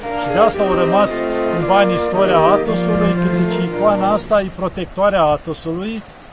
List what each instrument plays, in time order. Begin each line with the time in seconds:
0.00 cello A#3, horn D4, violin A#4, flute F5
0.27 violin G#4
0.53 cello C4, horn D#4, violin G4, flute D#5
1.08 cello A3, horn C4, violin F4
1.61 horn A#3, cello A#3, flute D5
2.12 cello D#3, violin G4, flute D#5
2.66 cello F3, violin F4, flute D5
3.15 flute C5
3.21 horn A3
3.47 flute A#4
3.68 cello A#2, horn D4